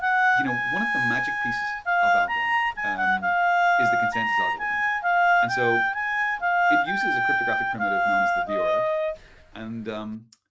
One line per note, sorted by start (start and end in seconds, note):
0.00 0.45 F#5
0.45 1.82 G#5
1.85 2.27 F5
2.27 2.73 A#5
2.75 2.96 G#5
2.96 3.19 F#5
3.21 4.11 F5
4.11 4.57 A#5
4.57 5.02 G#5
5.02 5.48 F5
5.48 5.93 G5
5.93 6.39 G#5
6.40 6.85 F5
6.85 7.77 G5
7.78 8.46 F5
8.46 9.15 D#5